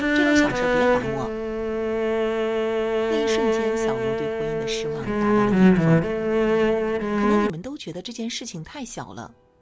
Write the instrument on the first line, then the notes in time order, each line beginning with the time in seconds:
cello
0.00 D4
0.50 B3
1.01 A3
5.06 G#3
5.51 F#3
5.77 E3
6.02 A3
7.00 G#3